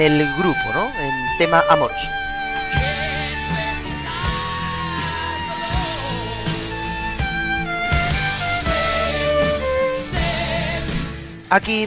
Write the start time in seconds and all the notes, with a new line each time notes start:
0.00 G5
0.93 A5
1.41 D5
1.88 G5
3.32 A5
3.83 A#5
6.70 A5
7.18 G5
7.65 F5
8.13 G5
8.39 F5
8.64 E5
9.11 D5
9.59 C5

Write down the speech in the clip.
el grupo, ¿no? En tema amoroso. Aquí